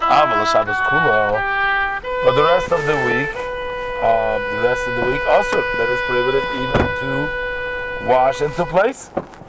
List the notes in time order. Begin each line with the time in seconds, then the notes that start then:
0.00 E4
0.66 F#4
1.33 G4
2.03 B4
2.69 A4
3.34 B4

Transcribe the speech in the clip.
Aval Shabbos kulo, but the rest of the week, uh, the rest of the week also that is prohibited even to wash and to place.